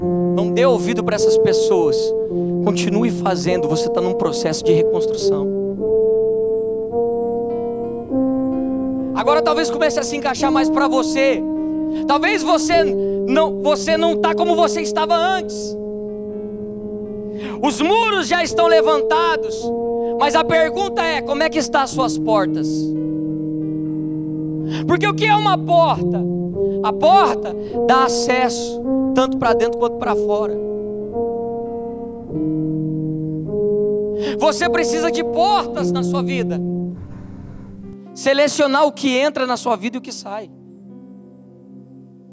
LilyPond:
\new Staff \with { instrumentName = "tuba" } { \time 4/4 \tempo 4 = 52 f4 a4 f4 ais4 | a8 g8 a4 ais4 c'4 | ais4 dis'2 g4 | gis1 |
a4 ais2 dis4~ | dis2~ dis8 f8 g8 gis8 | ais4 c'8 ais8 gis4 ais4 | dis4 gis4 ais4 f4 | }